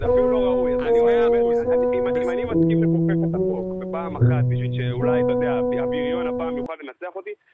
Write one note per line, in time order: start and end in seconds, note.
0.03 0.84 B3
0.84 1.64 A#3
1.64 2.48 B3
2.51 3.32 E3
3.32 4.16 F#3
4.20 4.99 B2
4.99 6.66 B3